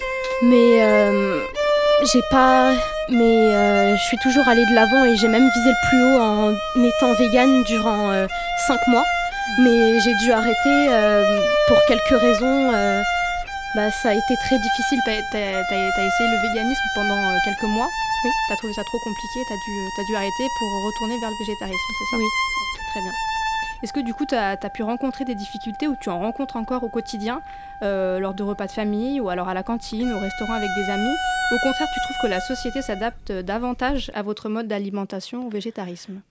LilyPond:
\new Staff \with { instrumentName = "violin" } { \time 4/4 \tempo 4 = 58 c''4. d''8 dis''4 f''4 | g''4 f''4 dis''2 | f''4 g''4 f''8 dis''8 d''8 dis''8 | f''4 g''2 f''4 |
g''4 a''4 ais''2~ | ais''4 c'''4 a''4 g''4~ | g''1~ | g''4 fis''2. | }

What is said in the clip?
mais euh, j'ai pas. Mais euh, je suis toujours allée de l'avant et j'ai même visé le plus haut en étant végane durant cinq mois. Mais j'ai dû arrêter pour quelques raisons. Bah, ça a été très difficile. Tu as, essayé le véganisme pendant quelques mois oui. Tu as trouvé ça trop compliqué, tu as, dû, as dû arrêter pour retourner vers le végétarisme, c'est ça? Oui. Ok, très bien. Est-ce que du coup, tu as, pu rencontrer des difficultés ou tu en rencontres encore au quotidien, euh, lors de repas de famille ou alors à la cantine, au restaurant avec des amis? Au contraire, tu trouves que la société s'adapte davantage à votre mode d'alimentation au végétarisme?